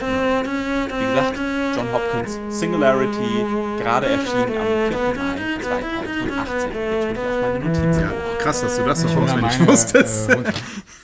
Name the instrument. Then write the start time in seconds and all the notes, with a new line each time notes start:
cello
0.00 C4
0.45 C#4
0.90 C4
1.35 C#4
1.79 A#3
2.24 G#3
4.03 C#4
4.25 B3
4.47 A3
4.93 B3
5.15 C#4
5.37 D#4
5.62 B3
5.82 E4
6.05 D#4
6.29 C#4
6.46 B3
6.73 A3
7.15 B3
7.63 E3
8.07 A#3
8.52 B3
8.94 E3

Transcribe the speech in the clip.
Ja. Wie gesagt, John Hopkins Singularity, gerade erschienen am 4. Mai 2018. Und jetzt hole ich auch meine Notizen ja, hoch. krass, dass du das noch auswendig wusstest. äh.